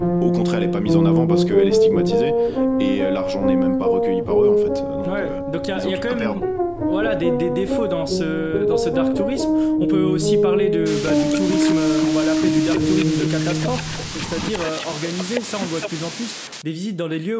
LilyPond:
\new Staff \with { instrumentName = "tuba" } { \time 4/4 \tempo 4 = 141 f2 e4 f8 g8 | a8 f8 ais4 c'4 cis'4 | c'4 ais4 gis4 cis'4~ | cis'2. fis'8 f'8 |
dis'8 cis'8 b4 cis'4 fis4 | gis8 ais8 c'8 cis'8 dis'4 dis4 | gis2 d'4 dis'4~ | dis'2 dis2 | }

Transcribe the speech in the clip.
au contraire, elle n'est pas mise en avant parce qu'elle est stigmatisée et euh, l'argent n'est même pas recueilli par eux en fait. Donc, ouais. Euh, Donc il y a, quand même voilà des, des, défauts dans ce dans ce dark tourisme. On peut aussi parler de bah, du tourisme, on va l'appeler du dark tourisme de catastrophe, c'est-à-dire euh, organiser, ça on voit de plus en plus, des visites dans des lieux